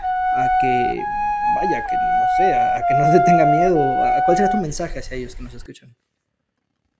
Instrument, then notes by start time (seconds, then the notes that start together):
flute
0.00 F#5
0.96 G#5
1.86 F#5
2.79 F5
3.72 F#5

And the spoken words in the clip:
a que, vaya, que no sé, a, que no le tenga miedo? ¿Cuál sería tu mensaje hacia ellos que nos escuchan?